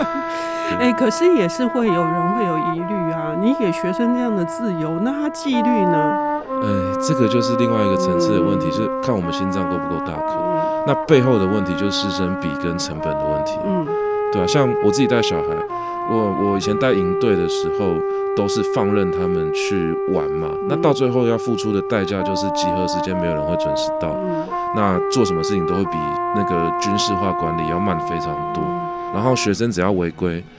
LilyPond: \new Staff \with { instrumentName = "trombone" } { \time 4/4 \tempo 4 = 65 e'2 f'4 e'4~ | e'2 d'4 c'4~ | c'2 cis'4 dis'4 | cis'2 dis'4 gis'4~ |
gis'4 f'4 g'2~ | g'1 | d'4 dis'4. f'8 g'4 | f'1 | }